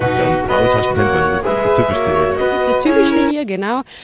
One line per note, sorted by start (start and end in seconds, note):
0.00 0.43 B2
0.00 0.48 D#4
0.00 0.47 F#4
0.00 0.46 B4
0.47 0.95 B3
0.47 1.42 F#4
0.47 0.95 B4
0.47 0.95 D#5
0.95 1.43 A#3
0.95 1.43 C#5
0.95 1.42 F#5
1.42 1.91 G#3
1.42 1.90 G#4
1.42 1.91 B4
1.42 2.35 E5
1.91 2.38 A#3
1.91 2.86 F#4
1.91 2.38 C#5
2.35 2.86 B3
2.35 2.85 B4
2.35 2.83 D#5
2.83 3.31 C#4
2.83 3.31 E4
2.83 3.09 G#4
2.83 3.31 C#5
3.10 3.31 A#4